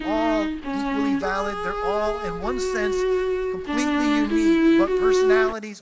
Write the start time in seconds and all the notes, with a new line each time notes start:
0.00 D#4
0.64 C#4
1.21 G#4
2.42 F#4
3.67 D4
4.30 E4
4.86 F#4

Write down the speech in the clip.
all equally valid. They're all, in one sense, completely unique, but personalities